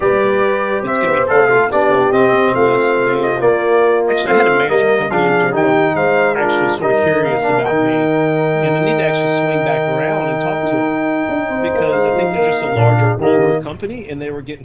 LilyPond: <<
  \new Staff \with { instrumentName = "trumpet" } { \time 4/4 \tempo 4 = 141 d''2 e''4 f''4 | d''4 dis''4 f''4. dis''8 | d''4. dis''8 f''4 dis''4 | f''4 g''4 f''4 ais'4 |
dis''4 f''4 g''2~ | g''1~ | g''1 | f''2. dis''4 | }
  \new Staff \with { instrumentName = "horn" } { \time 4/4 b'2 c''4. a'8 | g'2 f'2~ | f'2. ais'4 | gis'4 g'4 c''4 f'4 |
ais'1~ | ais'1~ | ais'2. c''4~ | c''4 ais'4. gis'8 g'4 | }
  \new Staff \with { instrumentName = "trombone" } { \time 4/4 g'2. a'8 f'8 | d'4 c'2. | ais2 c'4 ais4 | d'4 dis'2 d'4 |
dis'4. d'8 dis'2~ | dis'1~ | dis'1~ | dis'2 d'4 ais4 | }
  \new Staff \with { instrumentName = "tuba" } { \time 4/4 g2 c'8 b8 a4 | b4 c'4 a2 | ais2 a4 g4 | f4 dis4 gis2 |
g8 dis8 ais4 dis2~ | dis1~ | dis4 dis'4. d'8 c'8 ais8 | gis8 f8 ais4 ais,4 dis4 | }
>>